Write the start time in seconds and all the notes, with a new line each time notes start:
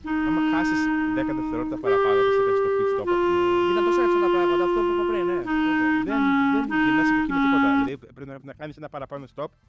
0.03 D#4
1.83 G4
3.04 F4
5.44 D#4
6.06 C#4
6.68 D#4
7.27 C#4